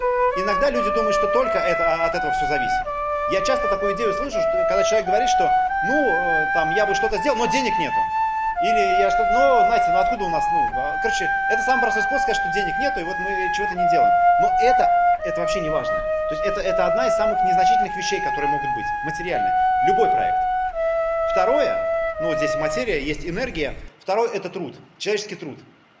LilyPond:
\new Staff \with { instrumentName = "flute" } { \time 4/4 \tempo 4 = 84 b'8 cis''8 d''4 e''4 fis''4 | d''2 e''4 fis''4 | g''2 a''2 | f''2~ f''16 gis''8. g''4~ |
g''2~ g''16 gis''4 f''8.~ | f''16 fis''8 f''8 dis''2 e''8.~ | e''16 fis''8. gis''2 fis''4~ | fis''4 e''2 dis''4 | }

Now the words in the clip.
Иногда люди думают, что только это, а, от этого все зависит. Я часто такую идею слышу, что, когда человек говорит, что, ну, э, там, я бы что-то сделал, но денег нету. Или я что-то, ну, знаете, ну откуда у нас, ну, а, короче, это самый простой способ сказать, что денег нету, и вот мы чего-то не делаем. Но это, это вообще не важно. То есть это, это одна из самых незначительных вещей, которые могут быть, материальная. Любой проект. Второе, ну, здесь материя, есть энергия. Второе– это труд, человеческий труд.